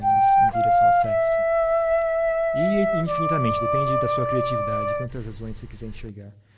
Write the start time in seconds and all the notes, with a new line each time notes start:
0.00 G5
0.52 F5
1.03 E5
3.05 D5